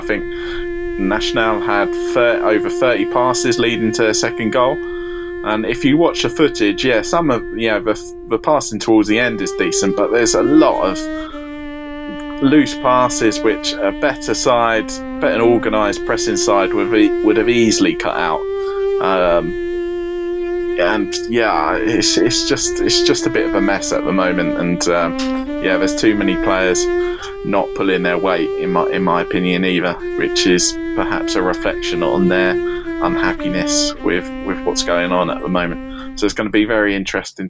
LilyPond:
\new Staff \with { instrumentName = "viola" } { \time 4/4 \tempo 4 = 53 f'1~ | f'1 | g'4 f'8 dis'8 d'2~ | d'4 c'4 f'2 |
g'4 f'2 e'4 | f'8 e'8 d'4 c'8 d'8 e'8 f'8 | g'2~ g'8 f'8 e'4 | f'4 e'8 d'8 c'2 | }